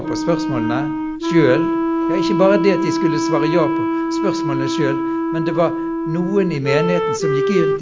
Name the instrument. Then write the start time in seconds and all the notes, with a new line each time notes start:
clarinet
0.00 D#4
1.18 E4
6.62 A4
7.19 G4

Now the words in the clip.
på spørsmålene sjøl, ja, Ikke bare det at de skulle svare ja på spørsmålene sjøl, men det var noen i menigheten som gikk rundt